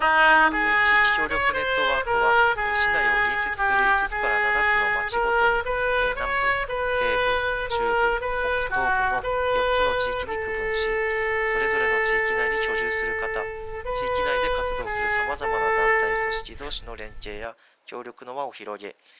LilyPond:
\new Staff \with { instrumentName = "oboe" } { \time 4/4 \tempo 4 = 117 dis'4 gis'4. cis''8 c''4 | ais'4 gis'2 g'4 | gis'2 ais'4 b'4 | cis''4 b'2 ais'4 |
b'4 fis'4 b'2 | a'1~ | a'2. b'4~ | b'4 gis'4 a'2 | }